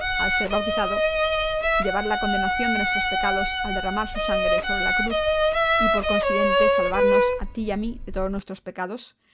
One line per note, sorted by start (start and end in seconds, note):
0.00 0.46 F#5
0.50 1.62 D#5
1.62 1.84 E5
1.84 4.15 F#5
4.15 4.61 D#5
4.63 5.09 F#5
5.10 5.53 D#5
5.53 5.99 E5
6.02 6.22 D#5
6.22 6.91 C#5
6.93 7.39 B4